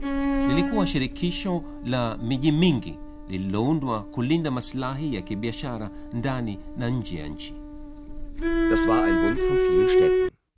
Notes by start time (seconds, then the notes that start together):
0.00 C#4
0.92 D4
8.42 E4
9.36 F#4